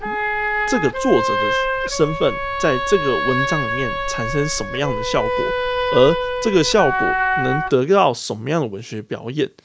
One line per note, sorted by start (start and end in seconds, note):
0.00 0.93 G#4
0.93 1.90 C5
1.90 4.80 C#5
4.82 6.75 B4
6.76 7.71 F#4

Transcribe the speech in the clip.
这个作者的身份在这个文章里面产生什么样的效果，而这个效果能得到什么样的文学表演。